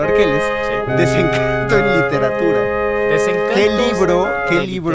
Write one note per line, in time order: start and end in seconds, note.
0.01 0.85 G#3
0.01 4.65 G#4
0.01 0.86 C5
0.01 0.86 D#5
0.85 1.70 C3
0.85 1.69 D#5
0.85 1.68 F#5
1.68 2.11 C#3
1.68 2.11 C#5
1.68 2.10 F5
2.11 4.22 G#3
2.11 4.20 C5
2.11 4.22 D#5
4.20 4.65 C#4
4.20 4.42 C#5
4.20 4.65 F5
4.45 4.65 C5